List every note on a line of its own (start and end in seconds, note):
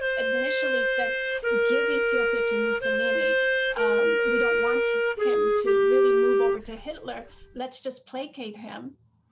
0.00 1.41 C5
1.42 2.81 A#4
2.81 3.75 C5
3.76 5.16 A#4
5.17 5.64 G#4
5.64 6.58 G4